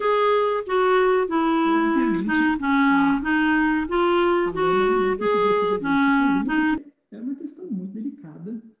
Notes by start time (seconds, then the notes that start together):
0.00 G#4
0.66 F#4
1.27 E4
2.25 D#4
2.59 C#4
3.21 D#4
3.88 F4
4.52 F#4
5.18 G#4
5.80 C#4
6.45 D#4